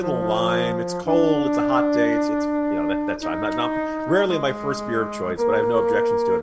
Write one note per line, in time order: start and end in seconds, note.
0.00 1.04 F3
1.04 3.19 D4
3.20 4.28 D#4
4.28 5.35 G#3
5.36 6.41 A#3